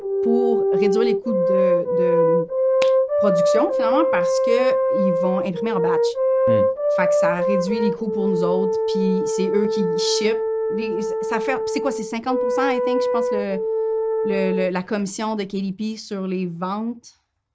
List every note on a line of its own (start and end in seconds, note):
0.00 1.22 G4
1.24 1.84 C5
1.84 2.45 B4
2.48 3.08 C5
3.08 3.68 D5
3.68 5.52 C5
5.54 6.14 A#4
6.14 6.75 C5
6.76 7.37 D5
7.37 7.66 C5
7.66 7.97 A#4
7.98 12.25 A4
12.25 13.47 B4
13.49 14.71 A4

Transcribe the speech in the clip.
pour réduire les coûts de, de production, finalement, parce qu'ils vont imprimer en batch. Hmm. Fait que ça réduit les coûts pour nous autres, puis c'est eux qui ship. Les, ça fait, c'est quoi, c'est 50 I think, je pense, le, le- le- la commission de KDP sur les ventes?